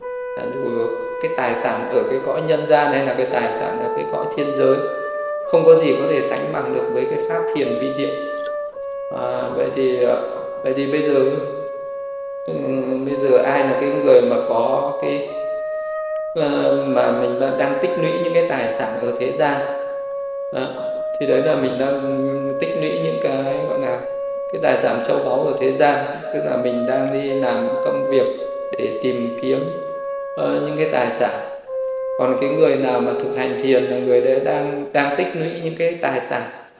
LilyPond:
\new Staff \with { instrumentName = "horn" } { \time 4/4 \tempo 4 = 55 b'2. a'4 | d''4 cis''4 a'4 d''4 | cis''1 | c''4 cis''4 dis''4 cis''4 |
c''4 cis''2 dis''4 | cis''4. c''8 cis''2 | dis''4 c''4 cis''2~ | cis''4 c''4 gis'2 | }